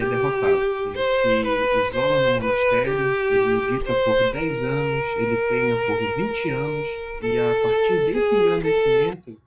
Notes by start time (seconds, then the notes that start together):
0.00 G4
0.95 C5
1.43 B4
1.92 C5
2.41 B4
2.85 G4
3.85 C5
4.32 A#4
7.21 A4
8.13 G#4
8.63 A4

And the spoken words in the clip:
é derrotado. Ele se isola no monastério, ele medita por 10 anos, ele treina por 20 anos e a partir desse engrandecimento